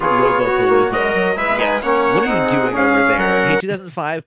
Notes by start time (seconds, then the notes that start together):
0.00 B3 F4 G#4 C#5
0.44 F#4
0.68 A#3
0.91 G#3 A#4 D#5
1.14 F#3
1.36 G#3 E4 B4 E5
1.58 D#4 G#5
1.81 A#3 C#4 C#5 F#5
2.26 C4 D#4 G#4
2.72 C#4 F5
3.16 F#3 A#4 F#5